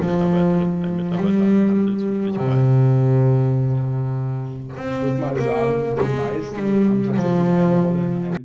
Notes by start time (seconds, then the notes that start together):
0.00 F3
1.17 G3
2.36 C3
4.76 C4
5.38 A#3
6.00 G#3
6.56 G3
7.17 F3